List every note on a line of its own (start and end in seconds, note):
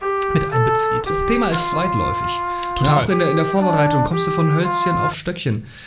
0.01 0.51 G4
0.51 1.03 A4
1.05 1.52 G4
1.52 3.06 F4
3.10 3.59 G4
3.59 4.10 D4
4.11 4.62 G4
4.62 5.14 F4